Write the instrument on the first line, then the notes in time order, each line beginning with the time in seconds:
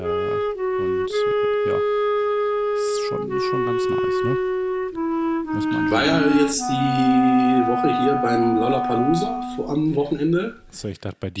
clarinet
0.00 G#4
0.55 F#4
1.09 G#4
3.27 F#4
4.92 E4
5.44 D#4
5.98 C#4
6.57 B3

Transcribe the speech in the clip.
Und ja, ist schon, ist schon ganz nice, ne? Muss man War ja jetzt die Woche hier beim Lollapalooza am Wochenende. So, ich dachte bei dir.